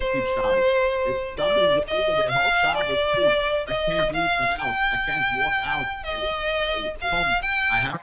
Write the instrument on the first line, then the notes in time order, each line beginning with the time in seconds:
violin
0.00 C5
1.37 D5
1.87 D#5
2.28 F5
2.74 D5
3.67 D#5
4.13 F5
4.58 G5
6.03 D#5
7.01 F5
7.42 G5